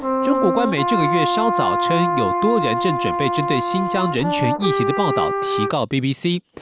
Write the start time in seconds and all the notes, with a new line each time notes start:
0.00 C4
0.76 F4
4.22 D4
4.61 G4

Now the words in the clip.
中国官媒这个月稍早称，有多人正准备针对新疆人权议题的报道提告 BBC。